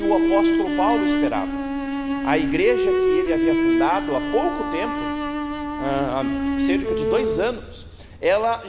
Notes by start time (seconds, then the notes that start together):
0.00 E4
0.66 D4
1.31 C#4
2.62 F#4
3.25 E4
3.90 D4
6.19 C#4
6.83 A3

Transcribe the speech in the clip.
o apóstolo Paulo esperava. A igreja que ele havia fundado há pouco tempo, ah, há cerca de dois anos, ela